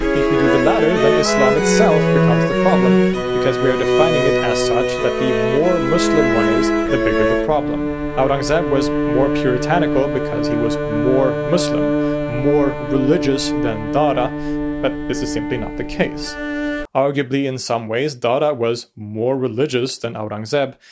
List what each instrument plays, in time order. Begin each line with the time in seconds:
0.00 cello C#4, viola E4, violin G#4 C#5
0.33 cello B3
0.62 cello A3, violin A4
0.92 viola F#4, violin D#5
1.21 cello G#3, viola G#4, violin B4 E5
1.56 cello F#3, violin F#5
1.88 cello E3, violin C#5
2.48 cello F#3, viola F#4, violin A#4
3.13 cello B2, violin B4 D#5
4.98 cello A3
5.60 cello G#3, viola E4, violin E5
6.86 cello A3, violin A4 C#5
7.48 cello D3, viola D4, violin F#5
16.23 cello D4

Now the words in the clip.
If we do the latter, then Islam itself becomes the problem, because we are defining it as such that the more Muslim one is, the bigger the problem. Aurangzeb was more puritanical because he was more Muslim, more religious than Dara, but this is simply not the case. Arguably, in some ways, Dara was more religious than Aurangzeb,